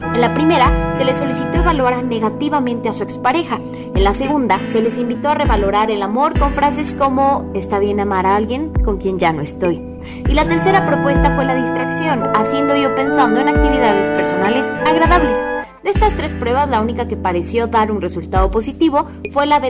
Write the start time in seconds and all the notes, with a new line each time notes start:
0.00 E3 E4 B4 G#5
1.74 B3 D#4 F#5
10.40 E3 E4 G#5
12.18 C#4 A4 E5
13.04 D4 F#5
14.78 B3 B4 G#5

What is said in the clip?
En la primera, se les solicitó evaluar negativamente a su expareja. En la segunda, se les invitó a revalorar el amor con frases como está bien amar a alguien con quien ya no estoy. Y la tercera propuesta fue la distracción, haciendo yo pensando en actividades personales agradables. De estas tres pruebas, la única que pareció dar un resultado positivo fue la de